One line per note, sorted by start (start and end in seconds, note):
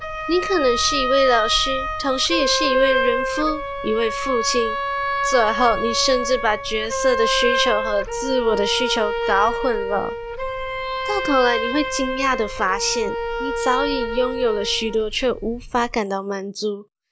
0.00 2.29 D#5
2.29 3.45 C5
3.45 6.89 C#5
6.89 8.04 C5
8.06 10.37 A#4
10.37 12.68 C5
12.68 14.99 A#4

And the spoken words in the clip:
你可能是一位老师，同时也是一位人夫、一位父亲，最后你甚至把角色的需求和自我的需求搞混了。到头来你会惊讶的发现，你早已拥有了许多，却无法感到满足，